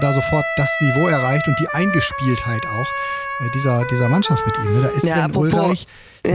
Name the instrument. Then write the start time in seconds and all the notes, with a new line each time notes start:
trumpet
0.00 E5
1.67 D5
2.10 C#5
3.79 B4
4.24 A4
4.64 G#4